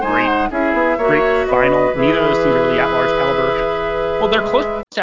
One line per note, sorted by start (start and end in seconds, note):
0.00 0.50 G#3
0.00 0.50 D#4
0.00 0.48 C5
0.00 0.25 G#5
0.25 0.49 F#5
0.50 0.73 C#4
0.50 0.98 E4
0.50 0.97 G#4
0.50 1.46 E5
0.73 0.97 B3
0.97 1.46 A#3
0.97 1.94 F#4
0.97 1.46 C#5
1.46 1.93 B3
1.46 4.83 B4
1.46 1.94 D#5
1.93 4.35 E3
1.93 4.83 G#4
1.93 4.83 E5
4.39 4.83 G#3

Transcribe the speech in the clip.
great, great final. Neither of those teams are really at large caliber. Well, they're close to